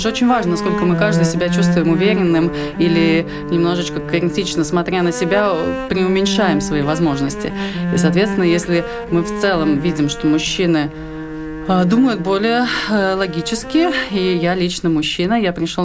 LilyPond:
\new Staff \with { instrumentName = "cello" } { \time 4/4 \tempo 4 = 132 c'8 ais8 gis4 e4 f4 | fis4 d4 g4 d4~ | d2. b4 | c'4 g2 c'8 ais8 |
gis8 g8 f4 g8 gis8 ais4 | gis4 g8 dis8 ais4 dis4~ | dis1~ | dis4 ais4 c'4 ais4 | }